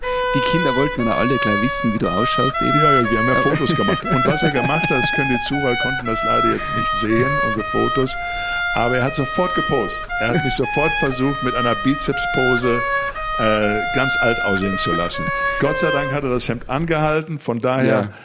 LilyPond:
\new Staff \with { instrumentName = "oboe" } { \time 4/4 \tempo 4 = 119 b'2 cis''2 | dis''4 e''4 cis''4 dis''4 | e''8 fis''8 gis''2 fis''4 | e''4 dis''4 cis''4 dis''4 |
f''2 dis''2 | f''8 fis''8 gis''4 dis''2 | f''4 cis''4 dis''4 f''4~ | f''4 dis''4 cis''4 c''4 | }